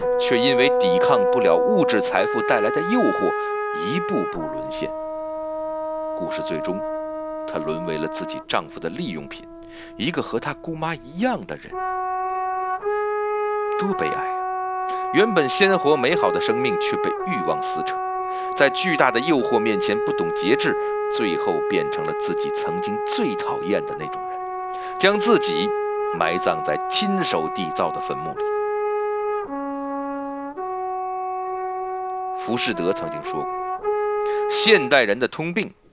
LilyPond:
\new Staff \with { instrumentName = "trombone" } { \time 4/4 \tempo 4 = 55 b2 gis'2 | dis'2.~ dis'8. e'16~ | e'2~ e'8. fis'4 gis'16~ | gis'8. fis'2 gis'4 fis'16~ |
fis'4.~ fis'16 gis'2~ gis'16~ | gis'2 fis'4 gis'4 | fis'2 gis'4 cis'4 | fis'2 e'8 fis'8 gis'4 | }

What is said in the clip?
却因为抵抗不了物质财富带来的诱惑，一步步沦陷。故事最终，她沦为了自己丈夫的利用品，一个和她姑妈一样的人。多悲哀啊！原本鲜活美好的生命却被欲望撕扯，在巨大的诱惑面前不懂节制，最后变成了自己曾经最讨厌的那种人，将自己埋葬在亲手缔造的坟墓里。浮士德曾经说过：“现代人的通病